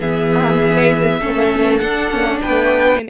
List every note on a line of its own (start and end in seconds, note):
0.00 1.20 E3
0.00 1.21 B3
0.00 1.19 G#4
0.00 1.78 E5
1.19 1.80 A3
1.19 1.80 C#4
1.19 2.39 A4
1.78 2.99 D4
1.78 2.10 D4
1.78 2.38 F#5
2.10 2.40 C#4
2.41 2.99 B3
2.41 2.99 B4
2.41 2.99 G5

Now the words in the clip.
um, today's is Philippians 4 4, and